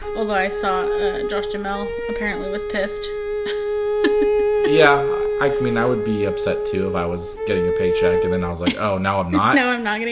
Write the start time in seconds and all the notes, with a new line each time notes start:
0.01 G#4
1.73 A#4
2.29 G#4
7.36 A4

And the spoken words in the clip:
Although I saw uh, Josh Duhamel apparently was pissed. yeah i mean i would be upset too if i was getting a paycheck and then i was like oh now i'm not No, I'm not gonna.